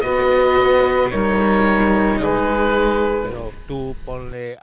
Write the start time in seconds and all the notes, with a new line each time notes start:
0.00 B3 F#4 B4 D#5
1.10 G3 D#4 A#4 C#5
2.17 G#3 G#4 B4